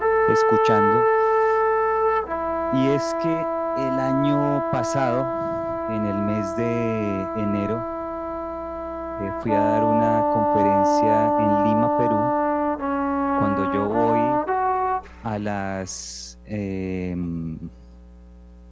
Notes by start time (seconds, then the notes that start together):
0.00 A4
2.26 E4
9.46 D4
12.78 C#4
13.92 D4
14.46 F#4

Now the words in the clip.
escuchando. Y es que el año pasado, en el mes de enero, eh, fui a dar una conferencia en Lima, Perú. Cuando yo voy a las, em,